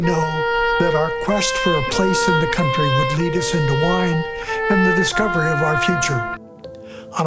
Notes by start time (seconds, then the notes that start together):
0.02 A#4
1.29 C5
1.92 A#4
2.56 C5
3.17 A#4
4.47 A4
5.11 F4